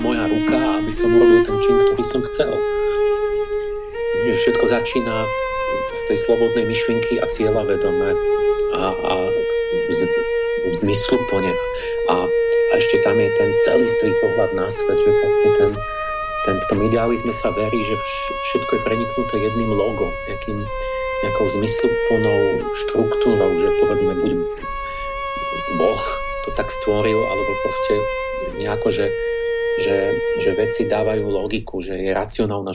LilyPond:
\new Staff \with { instrumentName = "viola" } { \time 4/4 \tempo 4 = 61 dis'4 f'8 g'8 gis'2 | ais'4 c''4 ais'4. gis'8~ | gis'4 ais'2 b'4 | ais'2. gis'4 |
dis''4 cis''2.~ | cis''4 c''4 ais'4 gis'4~ | gis'4 cis''2 c''4~ | c''4 ais'2. | }